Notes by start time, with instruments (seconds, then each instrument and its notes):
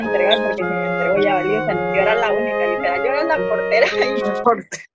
0.00 tuba G#3, trombone D#4, horn C5, trumpet G#5
0.57 tuba F3, trombone G#4, horn C#5, trumpet F5
1.12 tuba D#3, trombone F#4, trumpet F#5
1.46 horn C5
1.68 tuba F3, trombone G#4, horn C#5, trumpet F5
1.98 tuba F#3
2.25 tuba G#3, horn C5, trumpet D#5
2.77 tuba C#4, horn C#5, trumpet F5
3.07 trumpet D#5
3.34 tuba F#3, trombone A#4
3.90 tuba G#3, trombone G#4, horn C5
4.20 trombone F#4